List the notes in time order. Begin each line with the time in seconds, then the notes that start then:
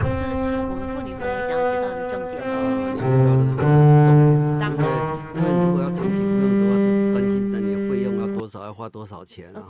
0.01 C4
1.19 B3
2.39 C4
2.99 C3
3.61 D3
4.80 D#3
5.38 F3
6.01 G3